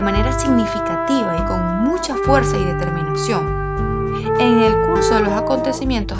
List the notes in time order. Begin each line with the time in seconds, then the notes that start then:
0.00 E4
2.12 G4
4.23 A4
5.25 D#4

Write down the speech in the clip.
manera significativa y con mucha fuerza y determinación en el curso de los acontecimientos